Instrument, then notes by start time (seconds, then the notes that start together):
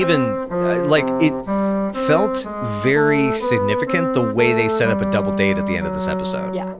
bassoon
0.00 C4
0.50 F3
0.94 C3
1.46 G3
1.93 C4
2.44 G#3
2.93 A3
3.39 B3
3.86 C4
4.36 A3
4.83 G3
5.79 F#3